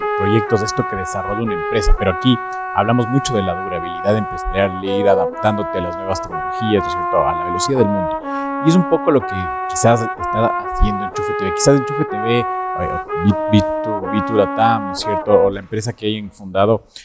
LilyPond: \new Staff \with { instrumentName = "trombone" } { \time 4/4 \tempo 4 = 124 gis'4 fis'2 gis'4 | fis'1~ | fis'2 b4 e'4~ | e'4 fis'4 f'2 |
dis'4 cis'2 fis'4~ | fis'4 f'4 fis'4 gis'4~ | gis'4 fis'2 gis'8 dis'8~ | dis'4 cis'2 dis'8 b8 | }